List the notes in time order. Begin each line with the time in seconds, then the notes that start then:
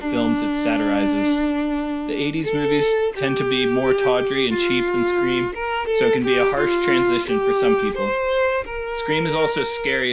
0.00 D4
2.44 A4
3.15 G4
4.49 F4
5.54 A#4
5.86 A4
6.23 G4
6.57 F4
7.27 G4
7.95 C5
8.65 A#4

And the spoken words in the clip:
films it satirizes. The 80s movies tend to be more tawdry and cheap than Scream, so it can be a harsh transition for some people. Scream is also scary